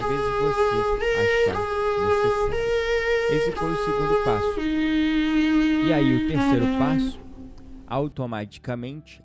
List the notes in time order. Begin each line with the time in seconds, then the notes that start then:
0.00 G#4
1.00 A#4
1.53 G#4
2.52 A#4
3.55 G#4
4.57 D#4
6.34 C#4
6.57 C4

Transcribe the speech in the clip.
vezes você achar necessário. Esse foi o segundo passo. E aí, o terceiro passo, automaticamente,